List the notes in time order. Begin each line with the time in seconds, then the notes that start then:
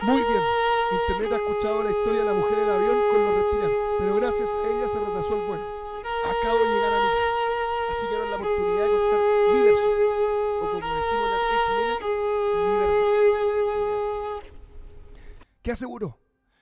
0.00 A#4
1.23 G#4
6.03 A#4
8.42 G#4
10.81 A#4
12.00 G#4